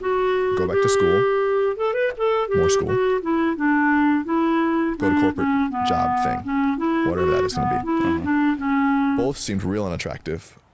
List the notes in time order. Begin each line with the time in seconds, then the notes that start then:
0.00 F#4
0.69 G4
1.76 A4
1.93 B4
2.17 A4
2.48 G4
2.85 F#4
3.21 E4
3.56 D4
4.24 E4
4.97 D4
5.34 C#4
5.69 B3
6.44 C#4
6.77 E4
7.13 F#4
7.51 B3
7.83 E4
8.22 D4
8.57 C#4